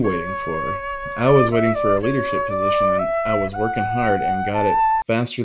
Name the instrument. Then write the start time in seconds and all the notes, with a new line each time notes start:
flute
0.03 C#5
1.25 D5
1.51 E5
1.74 D5
2.01 C#5
2.49 D5
2.99 E5
3.52 F#5
4.52 A5